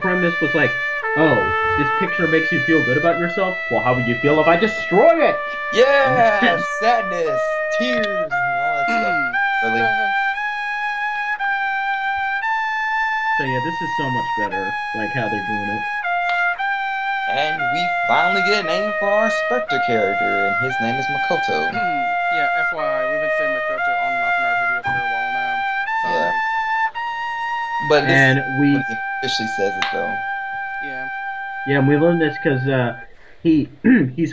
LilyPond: \new Staff \with { instrumentName = "trumpet" } { \time 4/4 \tempo 4 = 58 d''4 a'4 d''4 e''4~ | e''4 d''2 dis''4 | f''4 g''4 gis''4 g''4 | a''4 ais''4 gis''4. f''8 |
g''4 f''4 dis''4 f''4 | g''4 f''4 dis''4 f''4 | g''4 a''4 ais''4 g''4~ | g''1 | }